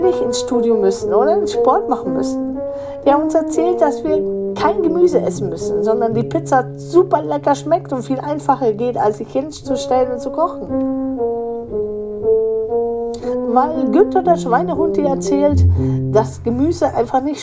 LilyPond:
\new Staff \with { instrumentName = "tuba" } { \time 4/4 \tempo 4 = 118 b4 ais4 gis4 ais4 | c'4 cis'4 dis'4 ais4 | g4 gis8 fis8 f8 cis8 gis4 | cis1~ |
cis2. cis'4~ | cis'4 c'4 ais4 gis4 | a4 ais4 b4 c'4 | f4 g8 f8 g8 f,8 c4 | }